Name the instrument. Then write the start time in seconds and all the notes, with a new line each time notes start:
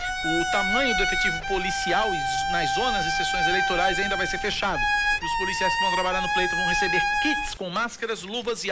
violin
0.00 F#5
1.42 G5
4.73 G#5
5.21 A#5
6.11 G#5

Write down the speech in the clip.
O tamanho do efetivo policial nas zonas e sessões eleitorais ainda vai ser fechado. E os policiais que vão trabalhar no pleito vão receber kits com máscaras, luvas e